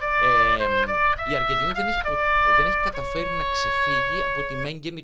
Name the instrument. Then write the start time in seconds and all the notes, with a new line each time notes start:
oboe
0.00 D5
0.59 C5
0.86 D5
1.17 E5
1.74 F5
2.04 D5
2.93 C#5